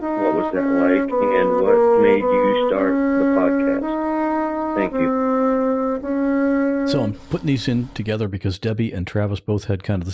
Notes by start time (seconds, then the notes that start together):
0.00 D#4
0.53 C#4
1.09 B3
1.64 A#3
2.19 B3
2.72 C#4
3.81 D#4
4.90 C4
6.01 C#4